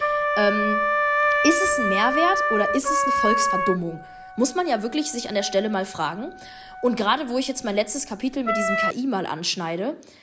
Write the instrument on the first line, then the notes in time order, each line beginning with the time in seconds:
trumpet
0.00 D5
2.84 C#5
3.77 F#5
8.45 E5